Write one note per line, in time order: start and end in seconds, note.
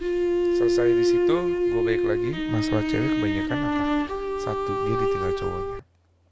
0.00 2.32 F4
2.32 3.48 D#4
3.48 4.07 D4
4.08 5.79 G4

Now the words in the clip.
Selesai di situ gue baik lagi masalah cewek kebanyakan apa? Satu dia ditinggal cowoknya.